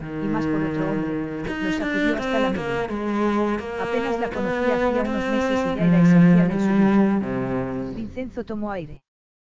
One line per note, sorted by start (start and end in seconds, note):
0.00 1.45 D#3
1.47 1.81 D#4
1.81 2.17 D4
2.18 2.54 C4
2.55 2.88 A#3
2.88 3.59 G#3
3.59 4.31 A#3
4.34 5.05 B3
5.05 5.77 C4
5.78 6.50 F3
6.50 7.21 G3
7.21 7.93 C3